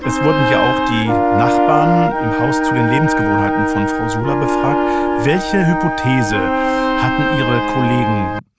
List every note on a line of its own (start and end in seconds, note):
0.00 1.05 C4
0.00 1.05 D#4
0.00 1.05 C5
0.00 1.07 G#5
1.05 2.10 D4
1.05 2.11 F4
1.05 6.31 A#4
1.05 2.10 F5
2.10 4.21 D#4
2.10 4.22 D#4
2.10 4.20 G5
4.21 5.29 D4
4.21 5.26 F4
4.21 5.26 G#5
5.26 8.39 D#4
5.26 6.32 D#4
5.26 7.37 G5
6.32 7.37 C4
6.32 8.39 C5
7.37 8.39 G#3
7.37 8.39 G#5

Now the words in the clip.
Es wurden ja auch die Nachbarn im Haus zu den Lebensgewohnheiten von Frau Sula befragt. Welche Hypothese hatten Ihre Kollegen?